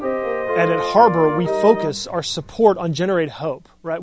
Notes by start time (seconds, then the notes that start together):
0.00 C4 G4 C5 D#5
0.23 A#3
0.46 A3 F4
0.95 A#3 A#4 D5
1.44 G3 D#4 D#5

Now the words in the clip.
and at Harbor, we focus our support on Generate Hope, right?